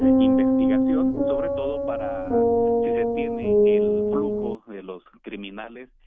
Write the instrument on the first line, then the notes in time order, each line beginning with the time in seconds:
tuba
0.00 C4
1.16 C#4
2.30 A#3
3.42 G#3